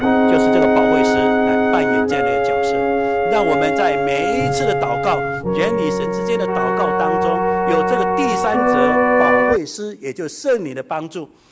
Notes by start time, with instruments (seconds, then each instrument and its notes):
0.00 tuba C4, trombone D#4, horn G#4, trumpet F#5
2.07 tuba C#4, trombone C#4, trumpet F5
4.40 tuba C#3
5.43 tuba F#3, horn A#4, trumpet C#5
6.47 trombone F#4
8.52 tuba B3, horn B4, trumpet D5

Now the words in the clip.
就是这个保惠师来扮演这样的一个角色，让我们在每一次的祷告，人与神之间的祷告当中，有这个第三者保惠师，也就是圣灵的帮助，